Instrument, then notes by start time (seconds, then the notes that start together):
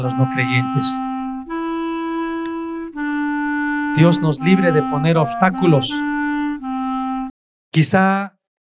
clarinet
0.02 C4
1.46 E4
2.93 D4
4.36 C4
5.12 A#3
5.49 C4
5.86 D4
6.59 C4